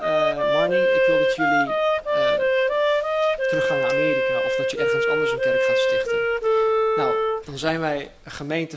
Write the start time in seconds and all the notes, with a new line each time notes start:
0.00 D#5
0.36 D5
0.68 C5
1.37 F5
1.66 D#5
2.04 D5
2.38 C5
2.68 D5
3.02 D#5
3.38 C5
4.76 A#4
5.37 C5
6.06 A#4
6.41 A4